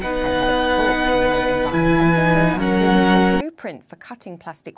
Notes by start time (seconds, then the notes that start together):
0.00 B3 D#4 B4 F#5
1.71 E3 E4 G#5
2.16 D#4
2.55 F#3 C#4 A#4
2.61 F#5